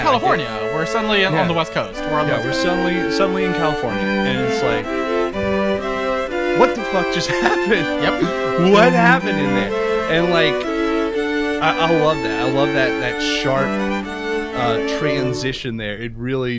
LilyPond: <<
  \new Staff \with { instrumentName = "violin" } { \time 4/4 \tempo 4 = 124 e''1 | g''2. fis''4 | g''4 f''4 e''4 d''4 | e''4 f''4 g''4 a''4 |
g''8 f''8 e''4 a''4 g''8 f''8 | e''4 d''4 e''4 fis''4 | g''4 a''4 g''4 fis''4 | e''8 fis''16 g''16 fis''4 e''8 d''4. | }
  \new Staff \with { instrumentName = "violin" } { \time 4/4 cis''1 | d''4 c''8 ais'8 a'2 | b'4 a'4 g'8 a'8 b'4 | c''4 b'4 c''2 |
d''4 c''2 b'4 | c''4 b'4 a'2 | b'4 a'2. | b'4 a'2. | }
  \new Staff \with { instrumentName = "viola" } { \time 4/4 a'1 | d'4 e'2 d'4~ | d'4 c'8 d'8 e'8 f'8 g'4~ | g'4 f'4 g'4 f'4 |
d'4 g'4 f'8 e'8 d'4 | a'4 fis'4 e'4 d'4~ | d'4 e'2 d'4~ | d'2 cis'4 fis'4 | }
  \new Staff \with { instrumentName = "cello" } { \time 4/4 a1 | b4 c'4 cis'4 d'4 | g4 a8 b8 c'4 g4 | c'4 d'4 e'4 f'4 |
b4 c'4 f4 g4 | a4 b4 cis'4 d'4 | b4 cis'2 d'4 | g4 a2 d4 | }
>>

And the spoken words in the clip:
in California. We're suddenly in, on the west coast. We're on the yeah west we're coast. suddenly suddenly in california and it's like what the fuck just happened Yep. what happened in there and like i, I love that i love that that sharp uh transition there it really